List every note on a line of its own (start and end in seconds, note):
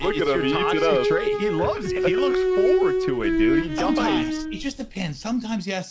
0.00 1.83 G#4
1.83 3.21 F#4
3.21 3.67 E4
3.67 4.59 D#4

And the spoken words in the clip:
Look at him. your He eats it up. Trait. He loves it. He looks forward to it, dude. He dives. Sometimes it just depends. Sometimes yes.